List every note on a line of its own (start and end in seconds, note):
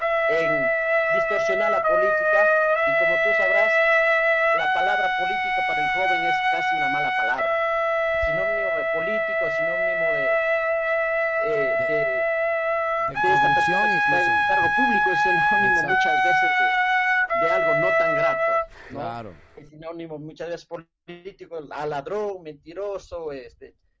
0.00 1.83 E5
1.83 2.75 D#5
2.75 4.58 E5
4.58 7.35 F#5
7.37 13.14 E5
13.14 15.88 G#5
15.88 17.26 F#5
17.29 18.67 E5